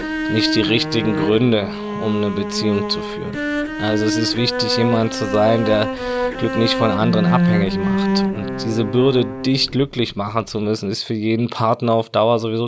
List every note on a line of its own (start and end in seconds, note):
0.00 0.66 D#4
0.66 1.33 D#3
1.34 3.33 G#3
3.33 3.65 D4
3.65 4.32 D#4
4.36 5.01 B3
5.01 5.98 C4
5.98 6.31 B3
6.34 7.00 C4
7.00 7.66 F3
7.68 8.32 G3
8.32 9.66 C3